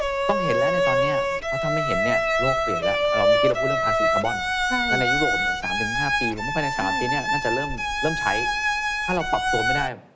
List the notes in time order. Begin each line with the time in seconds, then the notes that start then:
0.00 C#5
1.42 E5
2.81 D5
3.54 E5
4.24 F#5
5.61 G#5
6.37 A5
7.77 G#5
9.20 F#5